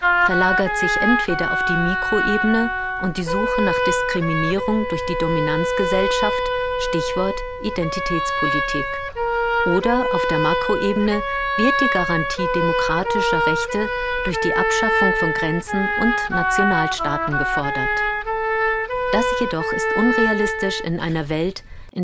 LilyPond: \new Staff \with { instrumentName = "oboe" } { \time 4/4 \tempo 4 = 92 f'8 fis'8 gis'4 fis'2~ | fis'4 b'4. cis''8 b'4~ | b'1 | cis''2 ais'4 b'4~ |
b'4 cis''2 b'4 | ais'4 b'4 a'2 | gis'4 fis'4 e'8 fis'8 gis'4 | a'4 b'4 a'2 | }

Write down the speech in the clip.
verlagert sich entweder auf die Mikroebene und die Suche nach Diskriminierung durch die Dominanzgesellschaft, Stichwort Identitätspolitik, oder auf der Makroebene wird die Garantie demokratischer Rechte durch die Abschaffung von Grenzen und Nationalstaaten gefordert. Das jedoch ist unrealistisch in einer Welt, in